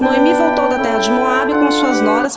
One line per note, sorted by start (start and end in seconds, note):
0.00 0.77 B3
0.00 0.76 D4
0.00 0.76 B4
0.00 1.51 G5
0.76 1.51 C#4
0.76 1.50 E4
0.76 1.90 A4
1.50 2.25 D4
1.50 1.88 F4
1.50 2.25 F#5
1.90 2.25 G4
1.90 2.25 B4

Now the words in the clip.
Noemi voltou da terra de Moabe com suas noras,